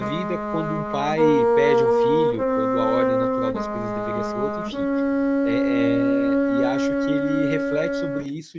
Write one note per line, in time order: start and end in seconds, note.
0.00 1.16 G#3
1.16 2.33 A#3
2.37 3.53 C4
3.53 4.71 G#3
4.71 8.24 C#4